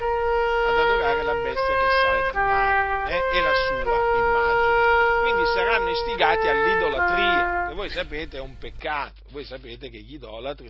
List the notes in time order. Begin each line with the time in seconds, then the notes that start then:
0.00 A#4
1.55 C5
2.33 G4
3.10 C5
3.85 A#4
6.19 A4
6.96 F4